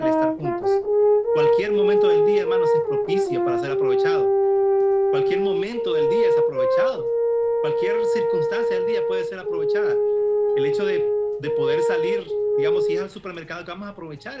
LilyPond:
\new Staff \with { instrumentName = "horn" } { \time 4/4 \tempo 4 = 147 dis'4 f'8 g'8 gis'4 ais'4 | gis'2 ais'4 gis'8 g'8 | f'4 g'2.~ | g'2 ais'2 |
c''4 ais'2.~ | ais'2. gis'4~ | gis'1 | ais'2 gis'2 | }